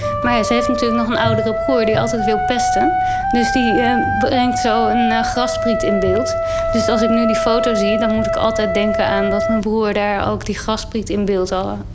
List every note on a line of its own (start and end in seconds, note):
0.00 1.07 D5
1.10 2.16 E5
2.16 3.21 F#5
3.21 4.29 G5
4.30 5.33 F#5
5.33 9.62 E5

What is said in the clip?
Maar ja, ze heeft natuurlijk nog een oudere broer die altijd wil pesten. Dus die eh, brengt zo een graspriet in beeld. Dus als ik nu die foto zie, dan moet ik altijd denken aan dat mijn broer daar ook die graspriet in beeld al